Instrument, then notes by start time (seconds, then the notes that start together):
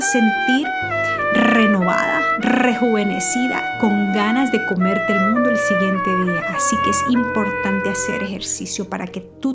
trumpet
0.00 G5
0.62 F#5
0.90 E5
1.18 D5
1.80 E5
2.40 F#5
4.79 E5
5.35 D5
5.94 C#5
6.26 D5
6.41 E5
6.53 C#5
7.14 B4